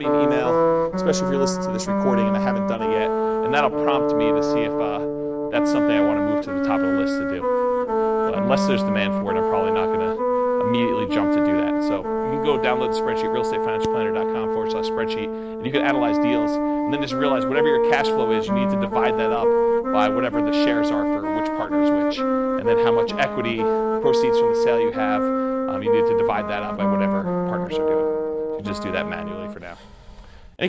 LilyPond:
\new Staff \with { instrumentName = "bassoon" } { \time 4/4 \tempo 4 = 65 d8 e8 fis4 g4 a4 | d2 d'4 cis'4 | b8 a8 g4 a4 b4 | d'4 a2.~ |
a4 d'4. c'8 ais8 a8 | g8 a8 ais8 c'8 d'4 dis'8 d'8 | c'8 ais8 gis8 a8 ais4 c'4 | ais8 gis8 g8 f8 dis4 gis4 | }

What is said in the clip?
me an email especially if you're listening to this recording and I haven't done it yet. And that'll prompt me to see if uh, that's something I want to move to the top of the list to do. But unless there's demand for it, I'm probably not going to immediately jump to do that. So you can go download the spreadsheet, realestatefinancialplanner.com forward slash spreadsheet, and you can analyze deals and then just realize whatever your cash flow is, you need to divide that up by whatever the shares are for which partner is which. And then how much equity proceeds from the sale you have, um, you need to divide that up by whatever partners are doing. You just do that manually for now. Any